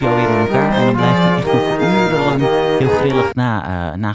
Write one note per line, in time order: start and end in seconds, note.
0.00 0.22 A#3
0.00 0.48 D4
0.00 0.48 F4
0.00 0.70 A#4
0.22 0.46 A3
0.48 0.95 G3
0.48 0.93 D#4
0.48 0.96 G4
0.70 0.94 C5
0.93 1.42 F3
0.93 1.40 F4
0.93 1.42 G#4
0.93 1.45 D5
1.41 1.91 D#3
1.41 1.65 A#3
1.41 1.77 G4
1.41 1.79 D#5
1.69 2.15 D#4
1.77 1.89 G#4
1.77 2.38 F5
1.91 2.37 A#2
1.91 2.27 A#4
2.15 2.38 D4
2.28 2.37 G#4
2.37 2.85 D#3
2.37 2.86 A#3
2.37 2.85 G4
2.37 2.81 D#5
2.81 3.09 B3
2.81 3.05 G#4
2.81 3.08 G#4
2.88 3.08 D#4
3.08 3.32 A#3
3.08 3.31 C#4
3.08 3.32 G4
3.08 3.32 A#4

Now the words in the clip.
hij alweer in elkaar en dan blijft hij echt nog urenlang heel grillig na, na